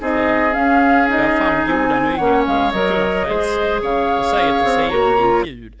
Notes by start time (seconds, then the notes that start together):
0.00 C4 D#4 G#4 D#5
0.51 C#4 F5
1.08 D#4 D#5
1.65 C4 G#5
2.15 A#3 C#4 C#5 F#5
2.47 G#3 F5
2.71 F#3 A#4 D#5
3.26 G#3 G#4 C5
3.81 C#3 C#5 F5
4.35 C#4
4.64 C4
4.89 A#3 F#4 A#5
5.18 F4